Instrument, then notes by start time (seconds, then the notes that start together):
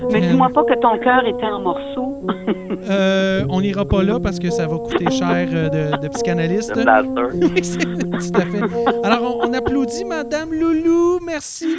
tuba
0.00 B3
0.54 A#3
1.12 B3
1.66 C#4
2.21 F#3
3.38 C#3
3.92 F3
4.47 A#3
5.04 C4
5.61 C#4
6.16 A#3
6.73 C4
7.31 F3
8.71 A#3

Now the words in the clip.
Mais dis-moi pas que ton cœur était en morceaux. Euh, on n'ira pas là parce que ça va coûter cher euh, de, de psychanalyste. Oui, tout à fait. Alors, on, on applaudit Madame Loulou. Merci,